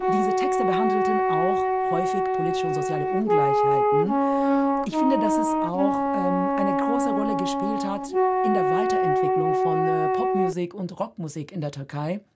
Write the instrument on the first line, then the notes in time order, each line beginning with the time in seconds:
saxophone
0.00 F#4
3.25 G#4
4.04 C#4
4.88 D#4
5.70 C#4
8.09 F#4